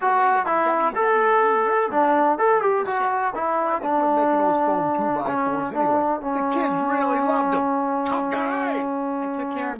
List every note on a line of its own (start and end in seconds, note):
0.01 0.46 F#4
0.46 0.93 E4
0.95 1.90 A4
1.90 2.38 D4
2.38 2.61 A4
2.61 2.85 G4
2.86 3.33 F#4
3.34 3.82 E4
3.82 5.24 D4
5.26 5.73 C#4
5.73 6.20 D4
6.20 9.76 C#4